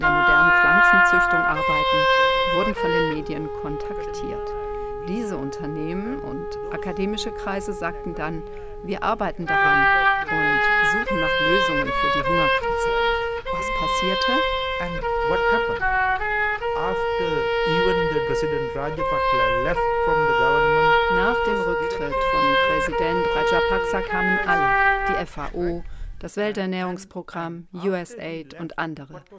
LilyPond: \new Staff \with { instrumentName = "oboe" } { \time 4/4 \tempo 4 = 76 f'2 c''4. ais'8 | gis'1~ | gis'1 | g'4 gis'4 c''4 cis''8 c''8 |
ais'4 c''2 ais'4 | fis'8 gis'8 ais'2. | c''4 ais'2. | c''4 ais'4. gis'8 g'4 | }